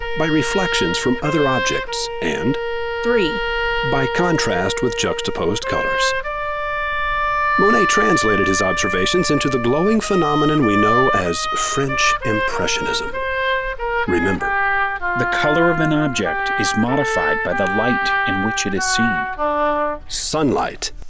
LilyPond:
\new Staff \with { instrumentName = "oboe" } { \time 4/4 \tempo 4 = 96 ais'2 c''4 ais'4~ | ais'1~ | ais'4 c''4 d''2~ | d''1 |
dis''4 d''4 dis''4 d''8 c''8 | ais'4 c''4 ais'8 gis'8 g'4 | f'2 g'4 a'4 | g'2 fis'4 d'4 | }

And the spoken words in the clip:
by reflections from other objects, and 3, by contrast with juxtaposed colors. Monet translated his observations into the glowing phenomenon we know as French Impressionism. Remember, The color of an object is modified by the light in which it is seen. sunlight